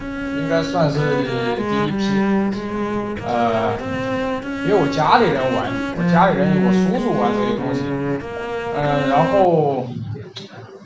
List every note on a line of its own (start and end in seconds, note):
0.00 0.93 C#4
0.96 1.25 B3
1.25 1.57 A#3
1.57 1.88 G#3
1.89 2.52 G3
2.53 3.16 G#3
3.19 3.79 A#3
3.79 4.42 C4
4.42 5.04 C#4
5.04 5.36 A#3
5.36 5.65 C4
5.65 5.96 C#4
5.96 6.28 F3
6.31 6.94 F#3
6.96 7.57 G#3
7.57 8.20 C#3
8.20 8.83 A#3
8.85 9.45 C4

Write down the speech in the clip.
应该算是第一批。呃，因为我家里人玩，我家里人我叔叔玩这些东西。嗯，然后